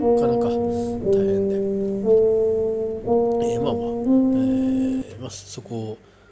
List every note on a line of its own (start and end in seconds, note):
0.00 1.00 A#3
1.03 2.03 G3
2.03 3.03 A3
3.06 4.05 A#3
4.05 5.02 C4